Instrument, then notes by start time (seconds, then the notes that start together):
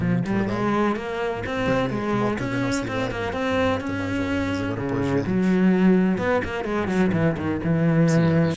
cello
0.00 F3
0.25 G3
0.49 G#3
0.95 A#3
1.46 C4
1.90 G#3
2.38 C#4
2.87 C4
3.10 A#3
3.32 C4
3.80 C#4
4.77 C#3
5.26 F#3
6.18 B3
6.44 A#3
6.64 G#3
6.87 F#3
7.12 E3
7.37 D#3
7.63 E3